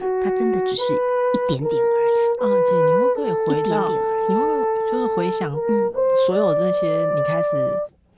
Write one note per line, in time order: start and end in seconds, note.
0.00 0.78 F#4
0.78 1.56 B4
1.61 2.38 A#4
2.38 3.15 B4
3.15 5.52 A4
5.53 5.92 A#4
5.94 6.31 C5
6.31 7.89 D5